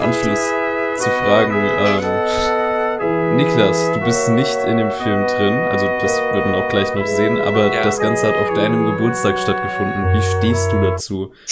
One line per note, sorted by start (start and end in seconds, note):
0.00 1.00 E4
0.00 0.99 G#4
0.00 1.98 B4
0.00 1.01 E5
0.99 3.00 B3
0.99 1.49 F#4
0.99 1.50 D#5
1.50 2.01 G#4
1.50 1.98 E5
1.98 2.98 A4
1.98 3.00 D#5
1.98 2.98 F#5
2.98 4.00 E3
2.98 3.98 G#4
2.98 4.00 B4
2.98 4.99 E5
4.00 4.99 A#3
4.00 6.97 F#4
4.00 4.99 C#5
4.99 5.99 B3
4.99 9.99 B4
4.99 6.95 D#5
6.00 7.00 A#3
6.95 8.00 G#3
6.95 7.47 E4
6.95 7.95 E5
7.53 7.97 F#4
7.97 8.50 F#3
7.97 8.97 G#4
7.97 8.48 D#5
8.48 8.99 E3
8.48 10.98 C#5
8.98 9.99 F#3
8.98 10.48 F#4
10.01 11.01 F#2
10.01 11.01 A#4
10.50 11.00 E4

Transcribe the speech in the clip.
Anschluss zu fragen, ähm, Niklas, du bist nicht in dem Film drin, also das wird man auch gleich noch sehen, aber Ja. das Ganze hat auf deinem Geburtstag stattgefunden. Wie stehst du dazu,